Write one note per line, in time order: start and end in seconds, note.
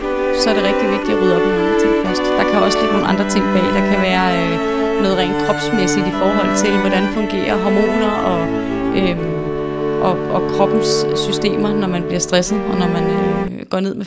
0.00 0.50 B3
0.00 4.07 D4
0.00 1.02 G4
0.00 1.05 B4
0.50 1.01 C4
1.02 2.03 D4
1.02 1.53 F#4
1.02 2.04 A4
1.55 2.04 E4
2.04 2.53 B3
2.04 3.04 F#4
2.04 3.06 D5
2.53 3.04 A3
3.04 4.06 G3
3.04 4.06 B4
3.04 5.10 E5
4.07 5.08 A3
4.07 5.08 C#4
4.07 6.12 A4
5.08 6.11 D3
5.08 7.62 D4
5.08 6.11 F#5
6.11 7.12 G3
6.11 7.14 B4
6.11 6.61 E5
6.61 6.87 F#5
6.87 7.13 G5
7.14 8.14 A3
7.14 8.68 A4
7.14 8.92 E5
7.64 8.15 B3
8.14 9.15 A2
8.14 9.15 C#4
8.68 9.17 G4
8.92 13.48 D5
9.15 12.46 D3
9.15 12.46 A3
9.15 12.47 F#4
12.46 13.47 G3
12.46 13.48 A#3
12.46 13.48 G4